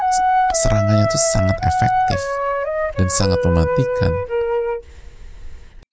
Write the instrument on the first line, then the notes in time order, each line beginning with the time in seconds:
flute
0.00 F#5
0.51 E5
1.59 F#5
2.11 C#5
2.64 D#5
2.94 C#5
3.20 B4
4.28 A#4